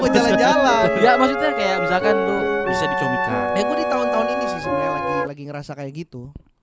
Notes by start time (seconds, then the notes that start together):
0.00 C4 D#4 D#5 G#5
0.65 C#4 G#4 C#5 E5
1.33 F5
2.00 A3 C#4 F#5
2.36 G#3
2.64 F#3 F#4 A5
3.28 B3 D5 G#5
4.61 F4 C#5
4.67 C#4
5.00 B4